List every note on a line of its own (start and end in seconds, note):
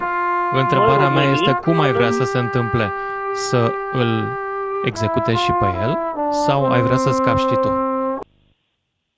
0.00 1.63 F4
1.63 4.92 G4
4.93 5.33 E4
5.33 5.74 F4
5.74 6.15 E4
6.15 6.56 D4
6.57 8.21 C4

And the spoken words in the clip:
Întrebarea Noi, mea românii, este cum ai vrea avem- să se întâmple? Să îl executezi și pe el sau ai vrea să scapi și tu?